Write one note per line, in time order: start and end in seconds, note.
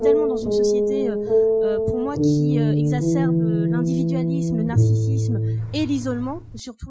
0.00 0.43 A3
0.44 1.27 G#3
1.27 2.12 A3
2.15 2.98 D3
2.98 4.70 E3
4.74 5.59 A2